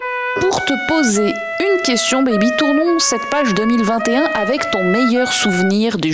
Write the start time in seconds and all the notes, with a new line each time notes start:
0.00 B4
0.56 F#5
1.14 E5
2.29 D#5
2.85 C#5
3.98 D#5
4.56 E5
5.14 F#5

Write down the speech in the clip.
Pour te poser une question, baby, tournons cette page 2021 avec ton meilleur souvenir du